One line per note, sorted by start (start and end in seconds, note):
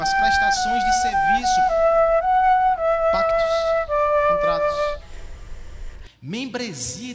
0.00 0.55 G5
0.55 1.11 F#5
1.11 1.39 G5
1.41 1.68 F#5
1.68 2.20 E5
2.20 2.76 F#5
2.76 3.87 E5
3.87 4.99 D5